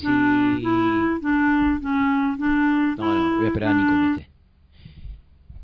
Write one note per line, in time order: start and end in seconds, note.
0.00 0.60 D4
0.60 1.20 E4
1.20 1.80 D4
1.80 2.37 C#4
2.37 2.97 D4
2.97 3.57 E4
3.62 4.18 D4